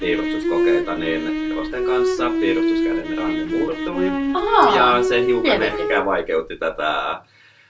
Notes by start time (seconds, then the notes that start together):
0.00 D#4
0.43 F4
0.83 D#4
1.73 F#4
2.17 E4
3.03 D#4
3.48 E4
3.72 D#4
3.91 C#4
4.38 G#4
4.79 F#4
5.47 G#4
5.58 A4
5.68 G#4